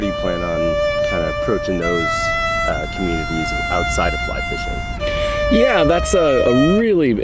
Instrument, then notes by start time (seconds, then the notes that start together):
violin
0.00 D5
1.81 E5
2.71 F5
4.99 D5
5.90 D#5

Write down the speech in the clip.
do you plan on kind of approaching those uh, communities outside of fly fishing? Yeah, that's a, a, really